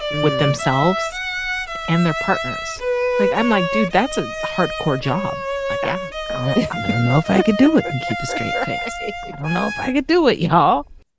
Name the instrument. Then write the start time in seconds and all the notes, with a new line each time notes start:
violin
0.00 D5
0.58 E5
1.11 F#5
1.66 E5
2.79 B4
3.34 C#5
3.90 D#5
5.03 C#5
6.11 D#5
6.72 F5
7.24 D#5
7.78 F5
9.43 G#5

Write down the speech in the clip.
with Mm. themselves and their partners. Like I'm like, dude, that's a hardcore job. Like, Yeah. I, I don't, I don't know if I could do it and keep a straight face. I don't know if I could do it, y'all.